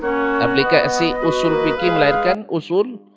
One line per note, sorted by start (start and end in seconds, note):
0.00 0.57 A#3
0.00 0.60 C#4
0.00 1.19 F#4
0.00 0.59 C#5
0.57 1.45 B3
0.57 1.19 B3
0.57 1.77 D#5
1.19 1.77 F#4
1.19 2.35 B4
1.47 1.76 A#3
1.77 2.35 G#3
1.77 2.35 G#4
1.77 2.35 F5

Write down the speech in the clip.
Aplikasi usul fikih melahirkan usul